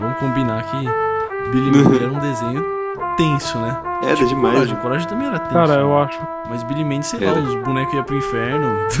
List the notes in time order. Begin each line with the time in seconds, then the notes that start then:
0.00 E4
0.85 A4
1.29 G4
2.14 E4
2.55 G4
3.00 F4
3.41 E4
3.84 F4
4.66 E4
7.27 A4
7.45 G4
7.64 F4
8.07 G4
8.51 A4